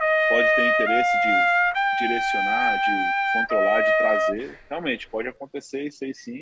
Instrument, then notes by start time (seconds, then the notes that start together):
trumpet
0.00 D#5
0.86 F5
1.74 G5
3.49 D#5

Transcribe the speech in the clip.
pode ter interesse de direcionar, de controlar, de trazer, realmente pode acontecer isso aí sim.